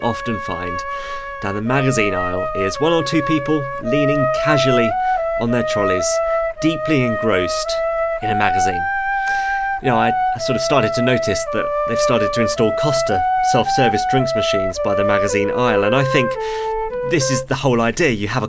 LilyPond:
\new Staff \with { instrumentName = "flute" } { \time 4/4 \tempo 4 = 110 cis''2. dis''4~ | dis''4 cis''2 dis''4 | e''4 fis''8 e''8 dis''4 e''4 | dis''2 e''4 fis''4 |
g''2 fis''4 e''4~ | e''4 d''2 e''4 | fis''4 g''8 fis''8 e''4 d''4 | b'4 c''4 a'4 b'8 c''8 | }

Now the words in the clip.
often find down the magazine aisle is one or two people leaning casually on their trolleys, deeply engrossed in a magazine you know, I, I, sort of started to notice that they've started to install Costa self service drinks machines by the magazine aisle. And I think this is the whole idea. You have a